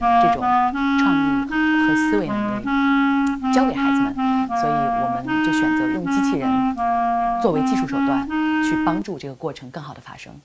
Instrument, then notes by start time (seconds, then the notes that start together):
clarinet
0.00 A#3
0.39 B3
0.72 C#4
1.48 D#4
2.24 G#3
2.63 C#4
3.40 C4
3.73 C#4
4.15 C4
4.47 A#3
5.25 D#4
6.02 C#4
6.37 C4
6.74 A#3
7.50 C4
7.87 C#4
8.27 D#4